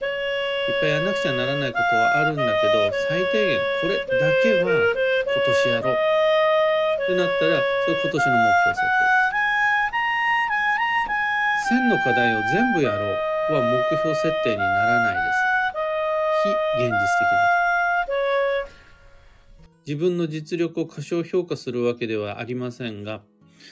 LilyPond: \new Staff \with { instrumentName = "clarinet" } { \time 4/4 \tempo 4 = 103 cis''2. f''4 | dis''4 cis''2 c''4 | ais'8 c''8 cis''4 dis''2 | cis''2 f''4 fis''4 |
gis''4 ais''4 gis''8 ais''8 gis''4 | g''2 dis''2~ | dis''4 f''4 fis''4 dis''4~ | dis''4 f''2 cis''4 | }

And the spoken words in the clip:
いっぱいやらなくちゃならないことはあるんだけど、最低限これだけは今年やろう。ってなったら、それ今年の目標設定です。1000の課題を全部やろうは目標設定にならないです。非現実的だから。自分の実力を過小評価するわけではありませんが、